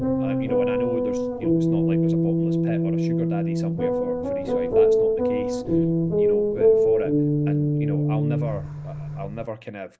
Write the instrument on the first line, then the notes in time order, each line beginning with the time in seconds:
tuba
0.00 C4
0.48 B3
1.43 E3
3.78 B3
4.23 C#4
4.47 B3
4.71 A3
5.18 B3
5.68 E3
6.10 G#3
6.59 A3
7.05 D3